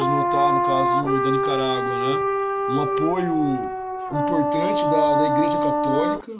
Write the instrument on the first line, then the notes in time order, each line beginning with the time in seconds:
trombone
0.00 F4
1.06 G4
3.12 F#4
4.12 D4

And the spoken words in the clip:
de notar no caso da Nicarágua, né? um apoio importante da, da Igreja Católica,